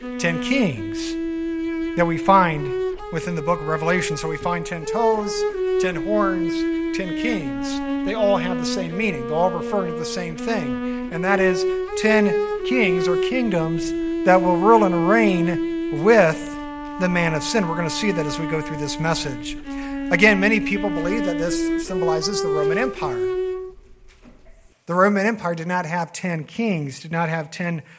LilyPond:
\new Staff \with { instrumentName = "viola" } { \time 4/4 \tempo 4 = 81 b4 e'2~ e'8 fis'8 | gis'2~ gis'8 a'8 gis'8 fis'8 | e'4. dis'8 cis'4 b4 | ais2 b4 fis'4 |
gis'4 fis'4 e'2~ | e'2 d'2~ | d'2~ d'8 cis'4. | d'4 e'8 fis'8 g'4 fis'4 | }